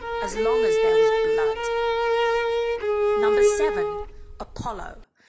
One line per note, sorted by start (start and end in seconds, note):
0.00 0.31 A#4
0.35 1.55 A4
1.55 2.79 A#4
2.80 4.04 G#4